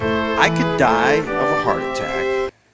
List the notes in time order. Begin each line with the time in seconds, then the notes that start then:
0.00 A3 E4 A4 C5
0.40 E3 B4
0.60 G#4
0.81 A3 A4 C5
1.25 B3 D4 G4 D5
1.65 C4 E5
2.07 G4 C5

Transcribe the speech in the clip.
I could die of a heart attack.